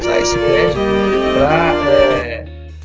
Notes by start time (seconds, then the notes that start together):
0.00 A#3 F4 A#4 D5
0.40 A4
0.74 G3 A#3 G4 D#5
1.11 A3 C4
1.46 A#3 D4 F4 D5
1.85 G4